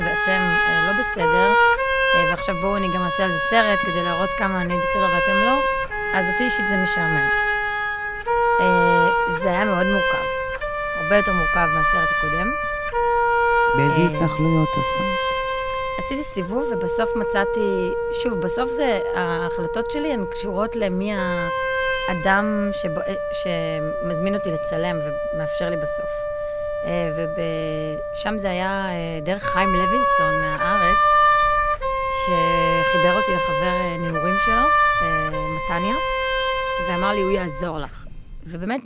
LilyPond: \new Staff \with { instrumentName = "oboe" } { \time 4/4 \tempo 4 = 51 gis'4 ais'8 c''8 cis''2 | c''4 gis'2 ais'4 | c''4 d''2 ais'4 | c''2 ais'2~ |
ais'2 c''4 d''4~ | d''1~ | d''4 cis''4 d''4 c''4~ | c''4 d''4 c''2 | }